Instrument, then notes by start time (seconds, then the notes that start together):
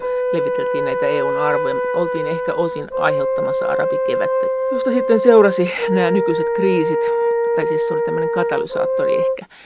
horn
0.00 B4
2.90 C5
5.78 A#4
8.69 C5